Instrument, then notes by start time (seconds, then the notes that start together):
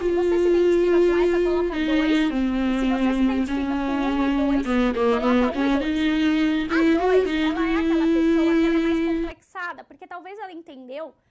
viola
0.00 F4
1.72 D#4
2.30 C4
3.47 C#4
4.65 B3
4.95 A#3
5.20 B3
5.54 C#4
5.80 D#4
6.70 E4
6.99 F#4
7.25 D#4
7.55 E4